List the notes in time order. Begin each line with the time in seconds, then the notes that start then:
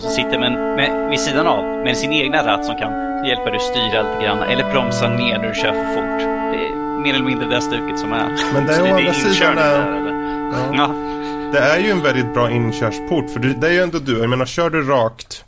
0.00 A3 C#4 A4 E5
2.20 D4 F#5
2.78 C#4
3.32 B3 B4
3.90 A3
4.43 G3 E5
5.53 A3 C#4 A4
6.63 D3 D4 F#5